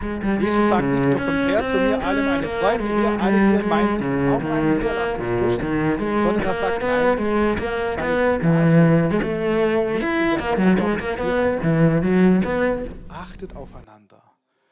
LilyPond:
\new Staff \with { instrumentName = "cello" } { \time 4/4 \tempo 4 = 150 gis8 g8 gis4 cis4 cis'4 | c'4 cis'4 ais4 gis4 | g4 gis4 cis4 dis4 | ais4 ais,4 dis4 gis4 |
ais4 b4 gis4 ais4 | b4 e4.~ e16 gis16 a4~ | a4 e'4 ais8 fis8 gis8 ais8 | b4 e4 fis4 b4 | }